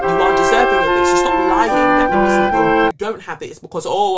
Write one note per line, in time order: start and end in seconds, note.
0.00 0.84 E4
0.00 0.83 G4
0.00 1.66 C5
0.00 0.85 G5
0.84 1.67 F4
0.84 1.26 F4
0.84 1.66 A5
1.27 1.68 E4
1.66 2.09 B3
1.66 2.07 D4
1.66 2.07 D5
1.66 2.91 G5
2.07 2.50 G3
2.07 2.49 F4
2.07 2.52 B4
2.50 2.91 A3
2.50 2.91 E4
2.50 2.91 C5